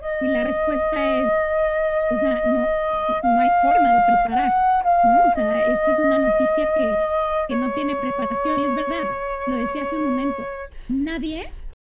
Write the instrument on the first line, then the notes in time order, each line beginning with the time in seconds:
flute
0.00 D#5
3.21 F5
4.29 F#5
4.83 F5
5.35 D#5
7.49 C#5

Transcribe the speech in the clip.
Y la respuesta es, o sea, no, no hay forma de preparar, ¿no? O sea, esta es una noticia que, que no tiene preparación y es verdad, lo decía hace un momento, nadie